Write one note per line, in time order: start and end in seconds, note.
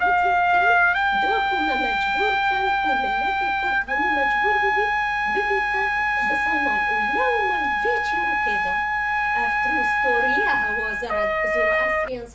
0.00 0.94 F5
0.94 3.84 G5
3.86 11.09 G#5
11.09 12.05 D#5